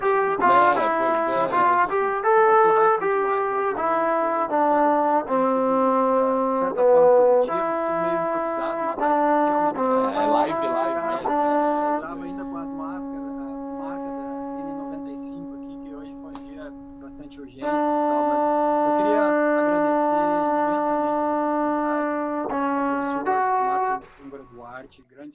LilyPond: \new Staff \with { instrumentName = "trombone" } { \time 4/4 \tempo 4 = 80 g'8 f'8 e'4 f'8 g'8 a'4 | g'4 e'4 d'4 c'4~ | c'4 b4 e'2 | d'4 c'8 d'8 e'4 d'4 |
cis'1~ | cis'2.~ cis'8 d'8~ | d'1~ | d'2 cis'4 fis'4 | }